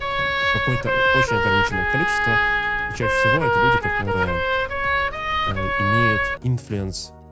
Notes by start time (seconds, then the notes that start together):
0.00 C#5
0.85 C5
1.27 A#4
1.70 G#4
3.01 C5
3.39 A#4
3.81 G#4
4.06 A#4
4.26 C5
4.69 C#5
5.11 D#5
5.55 C#5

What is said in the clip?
там, какое-то очень ограниченное количество. И чаще всего это люди, которые э, имеют influence